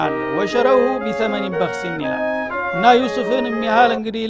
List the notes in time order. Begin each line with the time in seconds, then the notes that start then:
0.00 D#4 G4 A#4 D#5
0.51 G#3 G#4 C5
0.97 C#4 C#5 F5
1.26 C4
1.51 A#3 A#4 F#5
2.00 C4 D#4 D#5 G#5
2.48 C#4 F4 C#5 F5
2.74 F#4
2.99 G#3 G#4 D#5
3.24 D#4
3.51 G#4 C5
3.75 F#4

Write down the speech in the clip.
አለ። ወሸረሁ ቢተመኒን በክሲን ይላል። እና ዩሱፍን የሚያህል እንግዲህ